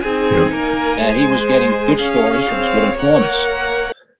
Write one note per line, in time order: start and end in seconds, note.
0.00 0.51 C4
0.00 1.00 D#4
0.00 0.52 G#4
0.00 1.97 G#5
0.51 1.00 A#3
0.51 0.99 A#4
0.99 1.98 G#3
0.99 2.97 G#4
0.99 1.98 C5
1.98 2.47 C#4
1.98 3.92 C#5
1.98 2.96 F5
2.49 2.94 C4
2.94 3.92 A#3
2.94 3.92 A#4
2.94 3.92 F#5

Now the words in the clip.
Yep. And he was getting good stories from his good informants.